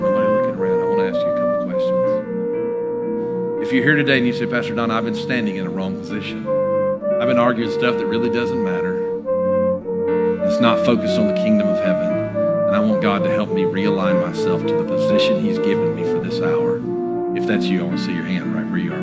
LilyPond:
\new Staff \with { instrumentName = "horn" } { \time 4/4 \tempo 4 = 107 c''4 ais'4 d''4 c''4 | ais'1~ | ais'2.~ ais'8 c''8~ | c''8 d''4 ais'2~ ais'8~ |
ais'8 c''4 ais'4 d''4 dis''8~ | dis''2 d''4 c''16 ais'16 c''8 | a'8 ais'8 c''8 a'8 ais'8 c''4 ais'8~ | ais'8 a'8 ais'4 f'2 | }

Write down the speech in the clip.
nobody looking around, I want to ask you a couple questions. If you're here today and you say, Pastor Don, I've been standing in a wrong position, I've been arguing stuff that really doesn't matter, it's not focused on the kingdom of heaven. And I want God to help me realign myself to the position He's given me for this hour. If that's you, I want to see your hand right where you are.